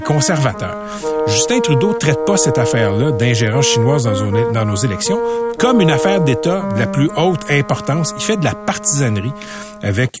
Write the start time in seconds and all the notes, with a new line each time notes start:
0.00 D#4
0.51 G#3
1.00 D#3
1.50 A#3
2.02 D#3
3.51 A#3
4.03 C4
4.30 A#3
4.53 G#3
5.04 A#3
5.56 D#3
6.57 G3
7.06 G#3